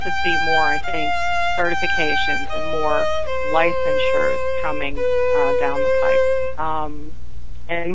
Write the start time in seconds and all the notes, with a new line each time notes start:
0.00 G5
0.83 F5
1.64 G5
2.49 D#5
3.26 C5
4.96 B4
5.73 C5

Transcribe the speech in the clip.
to see more, I think, certifications and more licensures coming uh, down the pike. Um, and